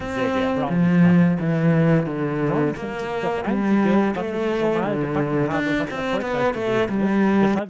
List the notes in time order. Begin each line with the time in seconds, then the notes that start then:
0.00 C4
0.69 F3
1.39 E3
2.05 D3
2.76 A#3
3.45 G3
4.16 A3
4.83 D3
5.51 D4
5.90 C4
6.21 B3
6.54 A3
6.88 G3